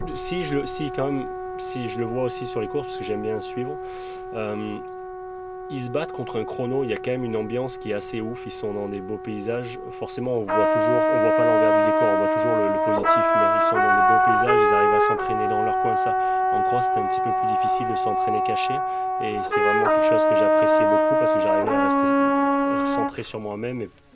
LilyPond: \new Staff \with { instrumentName = "trombone" } { \time 4/4 \tempo 4 = 83 fis'1~ | fis'1~ | fis'1~ | fis'2~ fis'8 dis'4.~ |
dis'2 e'4 fis'4 | gis'4 fis'2.~ | fis'2. gis'8 dis'8~ | dis'2 cis'2 | }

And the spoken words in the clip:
si je le, si quand même, si je le vois aussi sur les courses, parce que j'aime bien suivre, euh, ils se battent contre un chrono, il y a quand même une ambiance qui est assez ouf, ils sont dans des beaux paysages. Forcément, on voit toujours, on voit pas l'envers du décor, on voit toujours le, positif, mais ils sont dans des beaux paysages, ils arrivent à s'entraîner dans leur coin. Ça, en cross, c'était un petit peu plus difficile de s'entraîner caché, et c'est vraiment quelque chose que j'appréciais beaucoup parce que j'arrivais à rester euh, centré sur moi-même, et